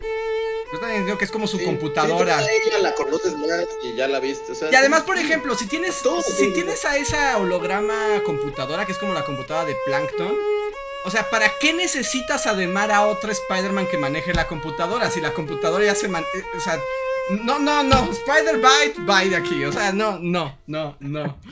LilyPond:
\new Staff \with { instrumentName = "violin" } { \time 4/4 \tempo 4 = 95 a'4 b'4 a'2~ | a'1~ | a'8 b'8 cis''2 ais'4 | gis'4. cis''4. c''4 |
gis'4 cis''2 dis''4 | cis''4 c''2 ais'4~ | ais'8 gis'4 cis''8 ais'8 c''4 ais'8~ | ais'4 a'4 f'2 | }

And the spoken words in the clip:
Yo también digo que es como su Sí, computadora. sí, ella la conoces más y ya la viste. o sea, Y además, por ejemplo, si tienes, Todo, si tienes a esa holograma computadora, que es como la computadora de Plankton, o sea, ¿para qué necesitas además a otro Spider-Man que maneje la computadora? Si la computadora ya se man... eh, O sea, no, no, no, Spider-Bite, bye de aquí. O sea, no, no, no, no.